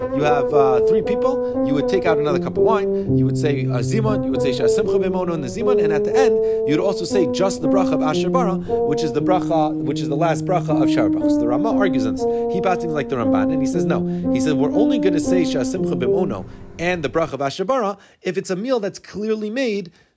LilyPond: \new Staff \with { instrumentName = "tuba" } { \time 4/4 \tempo 4 = 118 c'8 b8 a4 b4 c'8 b8 | a8 f8 g4 c2 | c'8 b8 a8 g8 fis4 gis4 | a2 b4 c'4 |
f4 ais4 dis2~ | dis4 dis'4 d'4 c'4 | ais2 c'4 f4 | c'4 d'4 c'4 f8 g8 | }